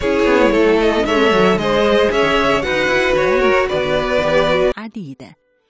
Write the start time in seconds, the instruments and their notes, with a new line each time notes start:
0.00 cello C#4, viola E4, violin G#4 C#5
0.25 cello B3
0.50 cello A3, violin A4
0.80 violin D#5
1.05 cello G#3, viola A4, violin C#5 E5
1.31 cello F#3
1.56 cello G#3, viola G#4, violin C5 D#5
2.11 cello C#4, violin C#5 E5
2.62 cello D#4, viola F#4, violin B4 F#5
2.87 cello E4
3.15 cello F#4, violin C#5
3.39 violin A#4
3.68 cello B3, violin B4 D5
4.21 viola G4
4.49 viola F#4